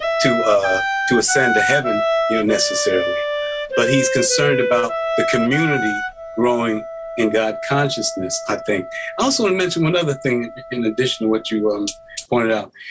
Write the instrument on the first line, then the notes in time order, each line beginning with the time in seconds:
clarinet
0.00 E5
0.62 G5
1.27 F#5
1.83 E5
2.47 D5
3.70 C5
4.29 B4
4.87 E5
5.51 F#5
6.11 E5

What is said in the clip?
to uh, to ascend to heaven, you know, necessarily, but he's concerned about the community growing in God consciousness. I think. I also want to mention one other thing in addition to what you um, pointed out,